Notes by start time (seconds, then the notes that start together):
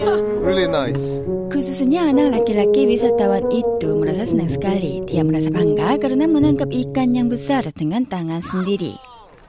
0.00 G#3
0.43 C#4
0.85 C#3
1.25 F#3
2.11 B3
2.34 A#3
2.54 G#3
2.99 A#3
3.41 B3
3.61 A#3
3.82 G#3
4.04 F#3
4.26 E3
4.48 C#3
4.65 F#3
5.12 D#3
5.53 G#3
6.41 C#3